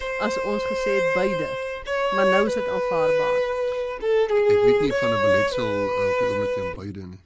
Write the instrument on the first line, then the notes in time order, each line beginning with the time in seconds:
violin
0.00 C5
1.85 C#5
2.46 B4
4.00 A4
4.29 G#4
4.90 C#5
5.51 B4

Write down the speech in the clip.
as ons gesê het beide. Maar nou is dit aanvaarbaar. Ek weet nie van 'n beletsel uh, op die oomblik teen beide nie.